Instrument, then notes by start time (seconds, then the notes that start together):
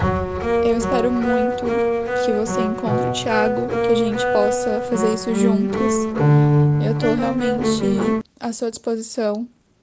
double bass
0.00 F#3
0.41 A#3
0.81 F#3
1.22 B3
1.68 A#3
2.06 B3
2.47 F#3
2.87 B2
3.27 B3
3.71 A#3
4.13 B3
4.92 F#3
5.32 G3
5.76 A3
6.18 D3
7.01 D4
7.18 C4
7.38 B3
7.62 A3
7.78 G3
8.02 A3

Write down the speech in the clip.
Eu espero muito que você encontre o Thiago, que a gente possa fazer isso juntas. Eu tô realmente à sua disposição.